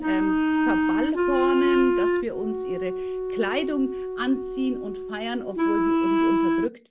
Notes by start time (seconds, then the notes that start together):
0.00 D#4
1.14 F4
2.23 F#4
5.56 E4